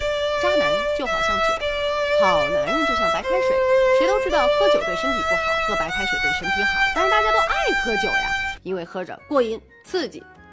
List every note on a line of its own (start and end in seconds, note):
0.00 1.04 D5
1.05 1.59 E5
1.60 2.66 D5
2.66 3.20 E5
3.23 4.29 C5
4.29 4.80 D5
4.80 5.88 E5
5.88 6.41 F#5
6.43 6.95 G5
6.95 7.48 E5
7.49 8.56 G5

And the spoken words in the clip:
渣男就好像酒，好男人就像白开水。谁都知道喝酒对身体不好，喝白开水对身体好，但是大家都爱喝酒呀，因为喝着过瘾刺激。